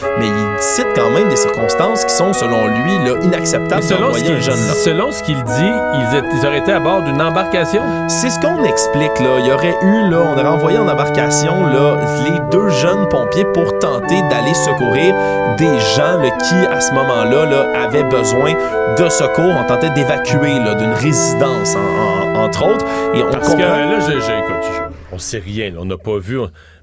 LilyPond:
<<
  \new Staff \with { instrumentName = "trumpet" } { \time 4/4 \tempo 4 = 77 e''2. dis''4 | e''2. fis''4 | gis''2. a''4~ | a''4 fis''2. |
d''2 a''4 g''4~ | g''8. a''16 g''4 fis''4 e''4 | fis''4 g''4 fis''4 e''4~ | e''2 fis''4 e''4 | }
  \new Staff \with { instrumentName = "horn" } { \time 4/4 cis''4 b'4 cis''4 b'4~ | b'1~ | b'2. cis''4~ | cis''4 a'2. |
b'2 d''8 c''8 b'4 | c''4 b'4. a'8 g'4 | c''4 b'4. a'8 g'4~ | g'4 a'2. | }
  \new Staff \with { instrumentName = "trombone" } { \time 4/4 gis'2 fis'2 | gis'2. dis'4 | e'1~ | e'4 d'2.~ |
d'4 g'4 fis'4 d'4 | e'2 dis'4 e'4~ | e'2 dis'4 e'4~ | e'4 cis'4 d'4 e'4 | }
  \new Staff \with { instrumentName = "tuba" } { \time 4/4 cis'4 gis4 ais4 b4 | e2 gis4 b4 | e'2 e4 a4~ | a4 d2. |
g8 fis8 g4 d4 g4 | a4 b2 c'8 b8 | a4 b4 b,4 e4~ | e4 a4 d'4 cis'4 | }
>>